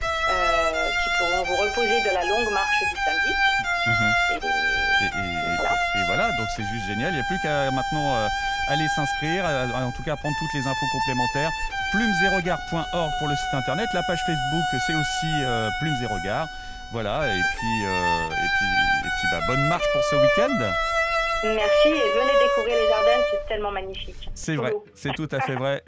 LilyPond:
\new Staff \with { instrumentName = "violin" } { \time 4/4 \tempo 4 = 82 e''4 f''4 g''4 gis''4 | g''4 f''4 g''4 f''4~ | f''4 g''2.~ | g''2 a''2 |
g''4 fis''2.~ | fis''2.~ fis''8 g''8 | a''4 g''4 fis''8 e''8 d''4 | e''4. d''8 cis''4 d''4 | }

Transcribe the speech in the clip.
euh, qui pourront vous reposer de la longue marche du samedi. Mhm. Et, Et, et- et- Voilà. et voilà, donc c'est juste génial. Il n'y a plus qu'à maintenant euh, aller s'inscrire, euh, en tout cas prendre toutes les infos complémentaires. Plume0gare.org pour le site internet. La page Facebook, c'est aussi euh, Plume Zéro Gare. Voilà, et puis, et puis, et puis bah, bonne marche pour ce week-end. Merci et venez découvrir les Ardennes, c'est tellement magnifique. C'est vrai, c'est tout à fait vrai.